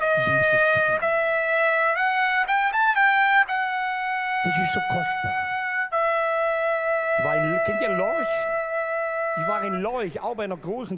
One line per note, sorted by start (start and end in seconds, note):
0.00 0.98 D#5
1.01 1.96 E5
1.96 2.45 F#5
2.47 2.71 G5
2.72 2.95 A5
2.95 3.44 G5
3.47 5.91 F#5
5.91 9.84 E5